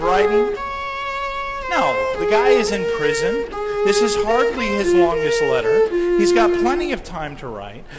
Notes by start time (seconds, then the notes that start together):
0.00 G#4
0.56 C#5
1.62 C5
2.14 G#4
2.67 A#4
3.51 G#4
4.27 A#4
4.56 C5
4.83 F4
5.11 A#4
5.63 A4
5.90 F4